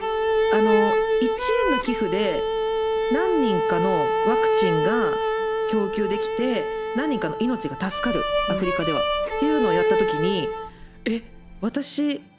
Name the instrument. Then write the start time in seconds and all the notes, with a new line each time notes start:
violin
0.00 A4
1.38 B4
1.85 A4
7.90 D5
8.63 C#5
8.80 D5
9.30 A4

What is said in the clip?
あの1円の寄付で 何人かのワクチンが供給できて何人かの命が助かるアフリカでは、っていうのをやった時にえ私